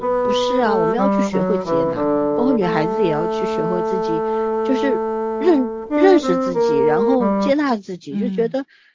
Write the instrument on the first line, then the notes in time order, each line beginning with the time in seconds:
bassoon
0.00 B3
0.63 A3
0.97 G3
1.32 F#3
1.65 E3
1.94 D3
2.60 A3
5.89 D4
6.21 C4
6.53 A#3
7.19 G3